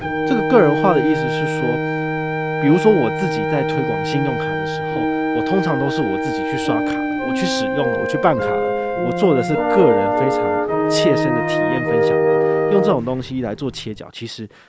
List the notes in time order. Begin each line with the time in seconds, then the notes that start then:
0.00 D#3 D#4 A#4 G5
4.91 D#4
6.63 D4
7.17 C5
7.24 C4
7.77 A#3
8.37 G#3 F5
8.95 F3
9.50 A#3 D4 A#4
10.12 G#4
10.68 D#3 D#4 D#5
11.25 F4
11.82 A#3 G4